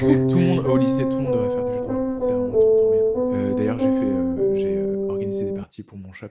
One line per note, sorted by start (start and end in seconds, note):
0.00 0.62 C3
0.63 1.24 C4
1.24 1.87 B3
1.88 2.19 C4
2.19 2.50 B3
2.52 3.14 A3
3.14 3.77 B3
3.78 4.37 C4
4.37 5.62 G3